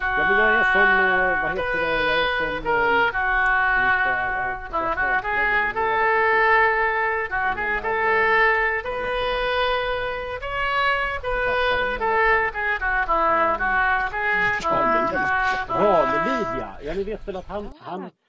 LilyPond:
\new Staff \with { instrumentName = "oboe" } { \time 4/4 \tempo 4 = 115 fis'2. b'4~ | b'4 ais'4 fis'2~ | fis'4 e'8 fis'8 gis'4 a'4~ | a'2 fis'8 gis'8 a'4~ |
a'4 b'2. | cis''4. b'4. a'4 | gis'8 fis'8 e'4 fis'4 gis'4 | e'4 fis'4 e'2 | }